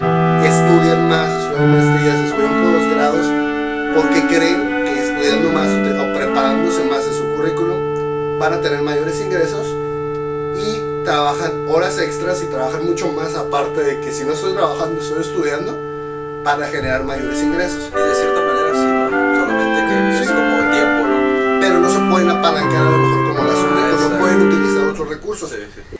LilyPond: <<
  \new Staff \with { instrumentName = "trumpet" } { \time 4/4 \tempo 4 = 77 e''2 fis''4 e''4 | fis''2. e''4~ | e''4 fis''2.~ | fis''1~ |
fis''1~ | fis''2. d''4 | e''8 f''8 g''4 f''4 e''4 | d''4 c''4 d''4 ais'4 | }
  \new Staff \with { instrumentName = "clarinet" } { \time 4/4 g'2 a'2~ | a'2 b'2 | a'1~ | a'1~ |
a'1~ | a'2. g'4~ | g'4 c''8 b'8 c''8 d''8 g'4~ | g'2 a'4 g'4 | }
  \new Staff \with { instrumentName = "clarinet" } { \time 4/4 b2 d'4 cis'4 | d'1 | cis'4 d'2.~ | d'1~ |
d'1~ | d'1 | c'8 d'8 e'4 d'4. c'8~ | c'8 b8 e'4 d'2 | }
  \new Staff \with { instrumentName = "double bass" } { \time 4/4 e2 d4 a4 | d'4 cis'4 b8. a16 g4 | a4 d2.~ | d1~ |
d1~ | d2 d'4 b4 | c'8 b8 a8 g8 a8 b8 c'4 | g4 c4 fis4 g4 | }
>>